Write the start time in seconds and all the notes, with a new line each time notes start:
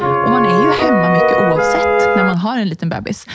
0.00 C#3 F4 G#4 C#5
0.78 B3 F#4 B4 D#5
1.16 A#3
1.55 G#3 G#4 F5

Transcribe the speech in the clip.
Og man er jo hjemme mye oavsett når man har en liten bebis.